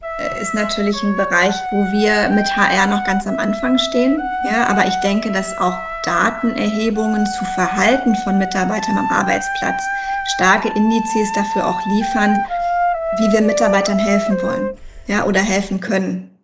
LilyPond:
\new Staff \with { instrumentName = "flute" } { \time 4/4 \tempo 4 = 130 e''2 cis''4 fis''4~ | fis''4 g''4 fis''4 e''4~ | e''4 fis''2 e''4~ | e''2. fis''4~ |
fis''2. a''4 | g''2. a''4~ | a''2 g''4 f''4 | e''4 d''4 e''4 c''4 | }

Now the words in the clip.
Ist natürlich ein Bereich, wo wir mit HR noch ganz am Anfang stehen. Ja, aber ich denke, dass auch Datenerhebungen zu Verhalten von Mitarbeitern am Arbeitsplatz starke Indizes dafür auch liefern, wie wir Mitarbeitern helfen wollen, ja, oder helfen können.